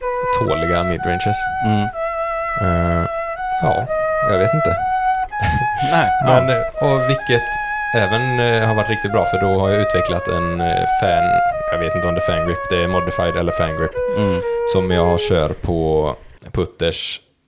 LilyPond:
\new Staff \with { instrumentName = "flute" } { \time 4/4 \tempo 4 = 125 b'4 e''4 fis''2 | e''2. fis''4 | dis''4 e''4 fis''4 gis''4 | fis''4 e''4 dis''4 gis''4~ |
gis''2. f''4 | dis''4 cis''4 fis''4 f''4 | dis''2 cis''2 | dis''8 cis''8 b'4 ais'4 gis'4 | }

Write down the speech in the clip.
tåliga midranges. Mm. Eh, ja, jag vet inte. Nej, Men, ja. eh, och vilket även eh, har varit riktigt bra, för då har jag utvecklat en fan, jag vet inte om det är fan grip, det är modified eller fan grip, Mm. som jag har kör på putters